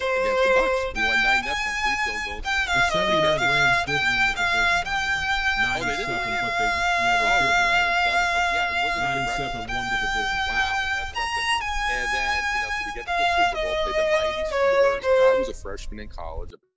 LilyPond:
\new Staff \with { instrumentName = "violin" } { \time 4/4 \tempo 4 = 124 c''2 g''4 gis''4~ | gis''4 g''8 f''8 dis''4 f''4 | g''4 f''4 g''2 | f''1~ |
f''1 | g''2. ais''4 | gis''2. f''4 | dis''2 cis''4 c''4 | }